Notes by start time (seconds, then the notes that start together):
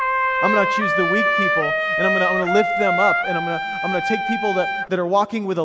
0.00 C5
0.80 D5
1.61 D#5
2.45 F5
3.23 G5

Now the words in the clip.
I'm going to choose the weak people and I'm going to, I'm going to lift them up. And I'm going to, I'm going to take people that, that are walking with a